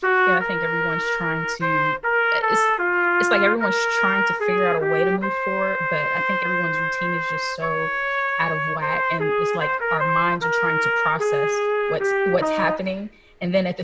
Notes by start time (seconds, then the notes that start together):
0.02 F#4
0.40 A#4
1.61 C5
2.03 A#4
2.42 A4
2.78 F4
3.59 A#4
4.40 G#4
4.80 G4
5.21 C5
7.60 C#5
8.81 C5
9.19 G#4
9.60 C5
9.80 A#4
9.99 C5
10.41 A#4
11.19 G#4
12.00 G4
12.41 D#4